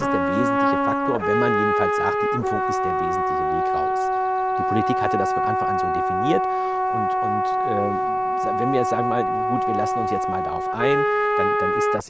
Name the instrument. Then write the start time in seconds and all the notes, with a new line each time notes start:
trombone
0.00 C#4
1.20 G#4
2.42 F#4
10.78 G#4